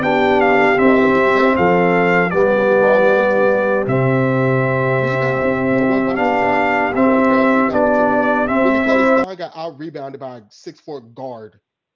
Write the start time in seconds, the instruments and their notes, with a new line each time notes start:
0.00 tuba B3, trombone D4, horn G4, trumpet G5
0.40 trumpet F5
0.75 trombone C4, tuba C4, trumpet E5
1.56 tuba F3, horn A4, trumpet F5
2.30 tuba G3, trombone B3, horn G4, trumpet D5
3.86 tuba C3, trombone C4, trumpet E5
5.41 tuba C4
6.15 tuba B3, trombone D4, trumpet F5
6.95 tuba C4, trombone C4, trumpet E5
7.71 tuba B3, trombone D4, trumpet D5
8.47 trombone C4, tuba C4, trumpet E5
8.85 trombone E4, horn C5